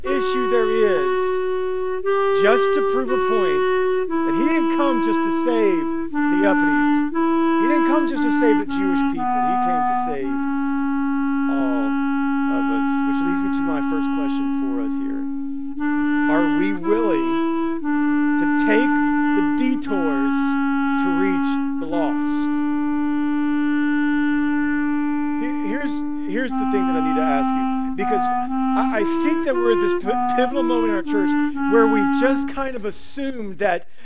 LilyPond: \new Staff \with { instrumentName = "clarinet" } { \time 4/4 \tempo 4 = 59 fis'2 g'4 fis'4 | e'2 d'4 e'4 | d'8 cis'8 b4 cis'2~ | cis'2.~ cis'8 d'8~ |
d'8 e'4 d'2 cis'8~ | cis'4. d'2~ d'8~ | d'2 c'4. b8 | c'8 e'8 f'8 b8 e'8 d'8 cis'4 | }